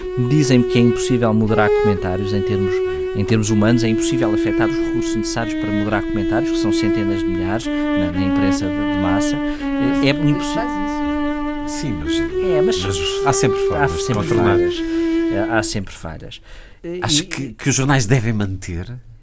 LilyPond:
\new Staff \with { instrumentName = "viola" } { \time 4/4 \tempo 4 = 122 fis'2. gis'4 | fis'2. e'4~ | e'2. dis'4 | e'2.~ e'8 d'8~ |
d'8 cis'4 d'2 cis'8~ | cis'8 d'2.~ d'8~ | d'8 e'8 fis'4 g'2~ | g'4 f'4 e'2 | }